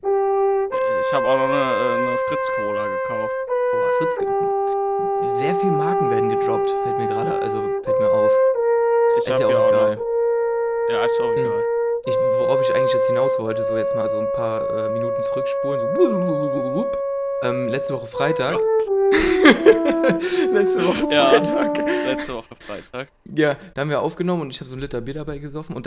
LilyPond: \new Staff \with { instrumentName = "horn" } { \time 4/4 \tempo 4 = 86 g'4 c''2.~ | c''4 b'4 g'2~ | g'2.~ g'16 c''8.~ | c''16 ais'4 c''4 ais'4.~ ais'16~ |
ais'4~ ais'16 c''2 cis''8.~ | cis''1~ | cis''2 b'8 a'8 g'8 fis'8 | e'4 fis'4 d'2 | }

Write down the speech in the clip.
Äh, Ich habe auch noch eine, äh, eine Fritz-Cola gekauft. Boah, Fritz. Sehr viel Marken werden gedroppt, fällt mir gerade, also fällt mir auf. Ich ist ja auch auch egal. Ja, ist auch Hm. egal. Ich, worauf ich eigentlich jetzt hinaus wollte, so jetzt mal so ein paar äh, Minuten zurückspulen, so. Ähm, letzte Woche Freitag. letzte Woche Ja. Freitag. Letzte Woche Freitag. Ja, da haben wir aufgenommen und ich habe so ein Liter Bier dabei gesoffen und